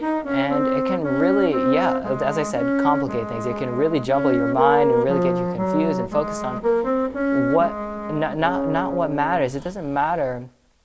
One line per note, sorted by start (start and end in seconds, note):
0.00 0.24 D#4
0.24 0.49 C#4
0.49 1.00 C4
1.03 1.50 C#4
1.50 2.01 C4
2.03 2.54 G#3
2.54 3.05 C#4
3.07 4.07 G#3
4.07 4.56 C#4
4.56 5.06 A#3
5.07 5.57 F3
5.57 6.07 F#3
6.11 6.61 G#3
6.62 6.83 A#3
6.83 7.08 C4
7.13 7.59 C#4
7.59 8.35 G#3
8.39 9.41 C#3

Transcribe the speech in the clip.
And it can really yeah as i said complicate things. It can really jumble your mind and really get you confused and focused on what not not, not what matters. It doesn't matter